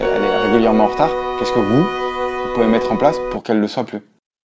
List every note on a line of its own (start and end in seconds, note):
0.00 0.61 A#3
0.00 3.37 F#4
0.00 0.61 C#5
0.00 0.61 F#5
0.61 3.38 B3
0.61 3.38 B4
0.61 3.37 D#5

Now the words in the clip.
est, régulièrement en retard. Qu'est-ce que vous pouvez mettre en place pour qu'elle ne le soit plus?